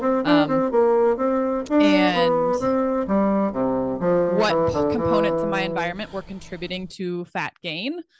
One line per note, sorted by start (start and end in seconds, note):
0.00 0.24 C4
0.25 0.47 D4
0.47 0.71 C4
0.71 1.16 A#3
1.16 1.64 C4
1.69 2.13 D4
2.13 2.59 B3
2.59 3.06 C4
3.07 3.52 G3
3.52 3.99 C3
3.99 4.47 F3
4.47 4.71 E3
4.73 4.96 D3
4.96 5.90 E3